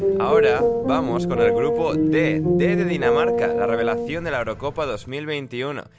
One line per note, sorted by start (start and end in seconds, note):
0.00 0.27 G3
0.28 0.55 A3
0.57 0.83 A#3
0.83 1.07 C4
1.07 1.34 F3
1.35 1.89 A#3
1.89 2.43 D#3
2.43 2.98 F3
3.00 4.09 A#3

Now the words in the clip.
Ahora vamos con el grupo D, D de Dinamarca, la revelación de la Eurocopa 2021